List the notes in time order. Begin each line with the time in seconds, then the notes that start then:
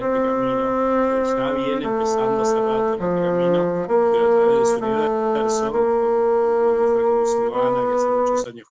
0.00 C4
1.83 A3
2.99 F3
3.88 A#3
4.80 A3
5.72 A#3
7.52 B3